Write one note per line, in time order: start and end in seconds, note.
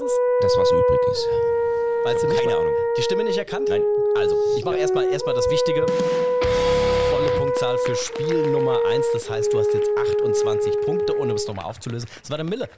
0.00 1.14 B4
1.14 3.45 A#4
3.47 4.62 G#4
4.62 5.18 F#4
5.18 8.07 B4
8.09 9.24 A#4
9.25 11.55 G#4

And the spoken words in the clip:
es? Das, was übrig ist. Weißt du nicht keine mal- Ahnung. Die Stimme nicht erkannt? Nein. Also, ich mache erstmal erstmal das Wichtige. Volle Punktzahl für Spiel Nummer 1. Das heißt, du hast jetzt 28 Punkte, ohne es nochmal aufzulösen. Das war der Mille.